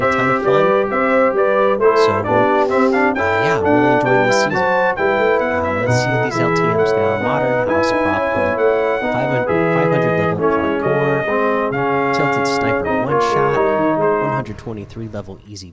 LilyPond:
<<
  \new Staff \with { instrumentName = "trumpet" } { \time 4/4 \tempo 4 = 133 e''4 d''4 e''4 d''4 | c''4 d''4 e''8 f''8 g''4 | fis''4 g''4 a''4 g''4 | fis''8 e''8 fis''4 e''4 fis''4~ |
fis''4 gis''2 fis''4~ | fis''4 e''4 dis''4 cis''4 | dis''2 f''2~ | f''8 dis''8 cis''2 c''4 | }
  \new Staff \with { instrumentName = "horn" } { \time 4/4 c''4 b'4 c''4 b'4 | a'4 g'2 a'4~ | a'4 b'4 c''4 b'4~ | b'4. a'8 gis'4 cis''4 |
b'2 cis''2 | b'2. e'4 | a'4 gis'2.~ | gis'4 ais'2 gis'4 | }
  \new Staff \with { instrumentName = "trombone" } { \time 4/4 g'1 | e'4 d'4 c'8 d'8 e'4 | d'4. e'8 fis'4 e'4~ | e'4 dis'4 e'2 |
dis'4 e'2. | dis'4 gis'2 cis'4~ | cis'4 c'4 cis'2~ | cis'8 dis'8 f'4 dis'2 | }
  \new Staff \with { instrumentName = "tuba" } { \time 4/4 c'4 g4 c'4 g4 | a4 b4 c'4 cis'4 | d'4 g4 fis4 g8 a8 | b4 b,4 e4 a4 |
b4 e'8 dis'8 cis'8 b8 a4 | b4 e2 a8 gis8 | fis4 gis4 cis2 | cis'8 c'8 ais8 gis8 g8 dis8 gis4 | }
>>